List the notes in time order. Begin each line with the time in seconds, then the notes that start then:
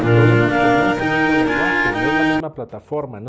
0.00 A#2 D4 F4 A#4
0.48 A#3 A#4 F5
0.97 D#4 G5
1.44 D4 F4 G#5
1.92 D#4 G5